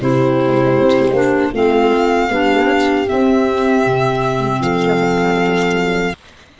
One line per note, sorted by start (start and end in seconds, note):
0.00 0.77 C3
0.00 1.13 E4
0.00 1.52 G4
0.00 1.54 C5
0.79 1.12 C4
1.12 1.51 A#3
1.12 1.52 D4
1.52 2.29 A3
1.52 2.31 C4
1.52 2.29 F4
1.52 3.08 F5
2.29 3.06 B3
2.29 3.06 D4
2.29 4.61 G4
3.06 6.14 C4
3.06 3.86 C4
3.06 4.61 E5
3.86 4.60 C3
4.60 6.14 F3
4.60 6.14 A4
4.60 6.14 F5